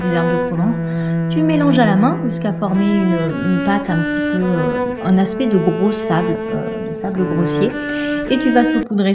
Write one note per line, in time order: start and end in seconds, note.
0.00 0.53 B3
0.56 2.75 E3
2.75 3.30 E4
3.30 3.85 C#4
3.88 4.40 D4
4.40 4.95 B3
4.95 7.15 A3
7.15 7.70 D3
7.71 8.26 D4
8.28 8.83 D#4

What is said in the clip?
des herbes de Provence. Tu mélanges à la main jusqu'à former une, pâte un petit peu, euh, un aspect de gros sable, euh, de sable grossier. Et tu vas saupoudrer